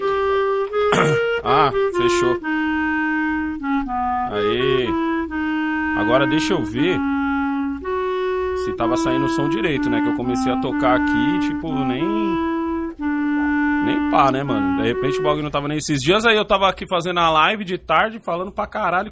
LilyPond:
\new Staff \with { instrumentName = "clarinet" } { \time 4/4 \tempo 4 = 125 g'4. gis'8 ais'4 gis'8 g'8 | f'4 dis'2~ dis'8 cis'8 | b4 gis'8 fis'8 e'4 dis'4~ | dis'2 d'16 cis'4.~ cis'16~ |
cis'16 fis'2 e'4.~ e'16~ | e'16 d'4 c'4 d'4.~ d'16~ | d'16 c'8. e'2 d'4~ | d'2 cis'4 fis'4 | }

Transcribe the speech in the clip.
Ah, fechou. Aí. Agora deixa eu ver se tava saindo o som direito, né? Que eu comecei a tocar aqui, tipo, nem. Nem pá, né, mano? De repente o bagulho não tava nem. Esses dias aí eu tava aqui fazendo a live de tarde, falando pra caralho, e